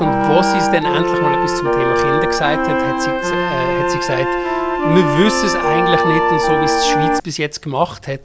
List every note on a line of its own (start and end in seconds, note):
0.00 0.81 G3
0.00 0.81 E4
0.00 0.81 A#4
0.00 0.79 G5
0.79 1.62 F3
0.79 2.39 F4
0.79 1.61 A4
0.79 1.59 A5
1.62 2.40 A#3
1.62 2.42 D5
1.62 3.20 G5
2.39 3.20 C4
2.39 3.19 E4
2.39 4.80 C5
3.20 4.01 F3
3.20 6.40 F4
3.20 5.60 A5
4.01 4.41 F4
4.42 4.78 E4
4.78 5.18 D4
4.78 7.20 D5
5.21 5.61 C4
5.61 7.20 A#3
5.61 6.02 G5
6.02 6.42 A5
6.41 6.81 E4
6.41 7.20 G5
6.83 7.20 D4